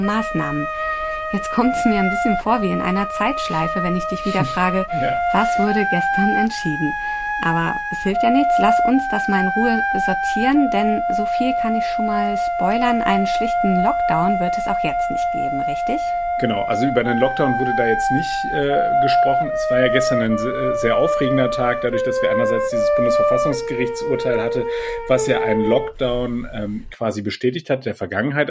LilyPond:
\new Staff \with { instrumentName = "flute" } { \time 4/4 \tempo 4 = 74 dis''2 f''4 dis''4~ | dis''2 f''4 g''4 | gis''2 f''4 g''4~ | g''4 f''2.~ |
f''1~ | f''4 g''2 f''4 | dis''4 d''2 c''4 | d''4 ais'2 a'4 | }